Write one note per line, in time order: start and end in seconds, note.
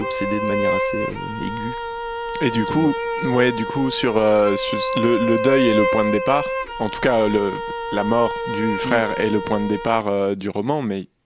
0.00 1.11 C5
1.14 4.43 A#4
4.43 6.66 C5
6.66 9.99 A#4